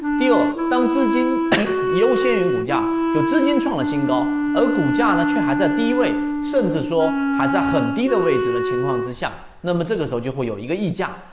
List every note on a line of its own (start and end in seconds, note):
0.00 0.54 D4
0.54 1.61 E4
1.63 2.66 F#4
2.66 3.73 E4
3.75 6.95 D4
6.95 8.02 C#4
8.05 9.12 F#4